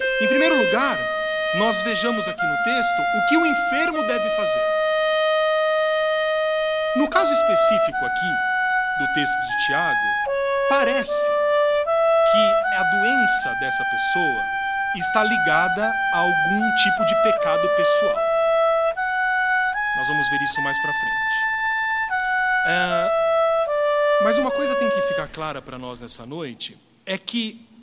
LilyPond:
\new Staff \with { instrumentName = "clarinet" } { \time 4/4 \tempo 4 = 76 c''4 dis''2 f''4~ | f''4 dis''2.~ | dis''4 e''4 fis''2 | gis''4 cis''4 d''4 e''4 |
fis''4 g''2 fis''4 | g''4 fis''8 e''8 d''4 e''4 | fis''4 gis''4 a''2 | fis''4 e''4 d''4 cis''4 | }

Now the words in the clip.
Em primeiro lugar, nós vejamos aqui no texto o que o enfermo deve fazer. No caso específico aqui do texto de Tiago, parece que a doença dessa pessoa está ligada a algum tipo de pecado pessoal. Nós vamos ver isso mais para frente. É, mas uma coisa tem que ficar clara para nós nessa noite: é que,